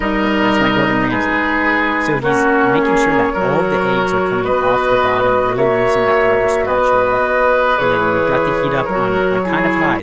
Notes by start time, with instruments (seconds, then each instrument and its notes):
0.00 bassoon G3, clarinet D#4, oboe A#4, flute D#5
1.09 bassoon G#3, oboe G#4, flute B4
2.20 bassoon A#3, clarinet C#4, oboe F#4, flute C#5
2.81 oboe G#4
3.33 bassoon F#3, clarinet F#4, oboe A#4
4.42 bassoon B3, oboe B4, flute D#5
5.56 bassoon A#3, oboe C#5, flute E5
6.65 bassoon B3, oboe B4, flute D#5
7.77 bassoon E3, clarinet G#4, flute C#5
8.84 bassoon F#3, clarinet F#4, oboe A#4
9.43 clarinet E4, oboe G#4